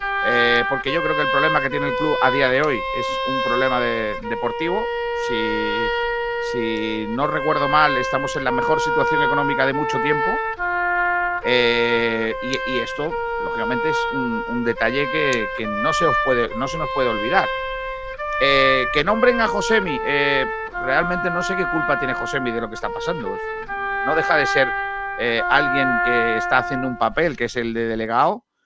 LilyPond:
\new Staff \with { instrumentName = "oboe" } { \time 4/4 \tempo 4 = 71 g'4 c''4 b'4 c''4~ | c''4 ais'2.~ | ais'8 c''4. ais'4. a'8~ | a'8 f'4 ais'4 c''4 ais'8~ |
ais'4. c''4 d''4 c''8~ | c''4. d''4 c''8 ais'8 a'8~ | a'8 f'2~ f'8 ais'8 a'8 | g'2 f'2 | }